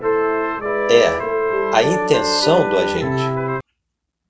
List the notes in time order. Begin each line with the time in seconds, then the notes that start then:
0.00 A3 E4 A4 C5
0.58 G#3 E4 B4 D5
1.20 A3 A4 C5
1.51 G3
1.80 F#3 D4 D5
2.12 C5
2.41 G3 G4 B4
3.00 C3 E4 A4
3.35 B4
3.47 C5